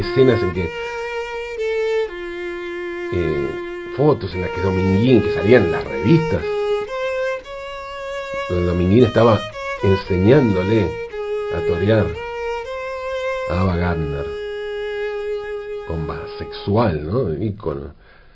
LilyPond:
\new Staff \with { instrumentName = "violin" } { \time 4/4 \tempo 4 = 115 f'4 ais'2 a'4 | f'1~ | f'16 ais'4. gis'4. ais'8.~ | ais'16 gis'4 c''4 cis''4.~ cis''16~ |
cis''4~ cis''16 dis''4 cis''8 b'8 ais'8.~ | ais'4~ ais'16 gis'2 ais'8.~ | ais'16 c''2 gis'4.~ gis'16~ | gis'1 | }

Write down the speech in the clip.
escenas en que eh, fotos en las que Dominguín, que salían en las revistas, donde Dominguín estaba enseñándole a torear a Ava Gardner, bomba sexual, ¿no? ícono